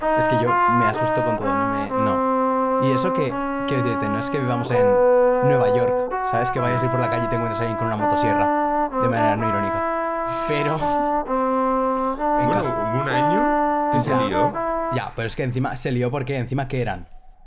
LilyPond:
\new Staff \with { instrumentName = "trombone" } { \time 4/4 \tempo 4 = 128 dis'4 f'4 dis'4 cis'4 | c'2. cis'4~ | cis'2 b2~ | b4 fis'4 e'2~ |
e'4 d'2 c'8 d'8 | e'2. d'4 | c'2 d'4 e'4 | d'2 c'8 d'8 e'4 | }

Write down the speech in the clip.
Es que yo me asusto con todo, no me. No. Y eso que, quiero decirte, no es que vivamos en Nueva York. ¿Sabes? Que vayas a ir por la calle y te encuentres a alguien con una motosierra. De manera no irónica. Pero. en bueno, hubo un año que Ya. se lió. Ya, pero es que encima se lió porque encima que eran